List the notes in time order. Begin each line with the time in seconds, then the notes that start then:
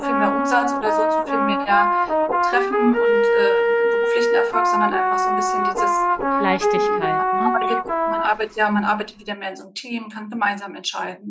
0.00 C#4
0.85 D#4
1.26 C#4
1.70 F4
2.08 D#4
2.32 F4
2.52 G4
2.71 G#4
2.93 A#4
4.52 F4
4.92 F#4
5.77 F4
6.21 C#4
6.60 G#4
7.01 F#4
7.88 E4